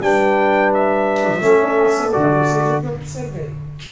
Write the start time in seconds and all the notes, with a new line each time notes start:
0.00 G3 D4 B4 G5
0.73 E5
1.40 A3 C#4 A4
2.12 D3 F#4 D5